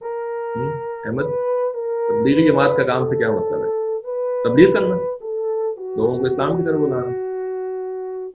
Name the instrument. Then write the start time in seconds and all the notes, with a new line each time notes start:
horn
0.01 A#4
1.17 B4
1.74 A#4
2.31 B4
2.88 A4
4.04 B4
5.21 A4
5.76 F#4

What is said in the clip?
احمد، تبلیغی جماعت کا کام سے کیا مطلب ہے؟ تبلیغ کرنا. لوگوں کو اسلام کی طرف بلانا.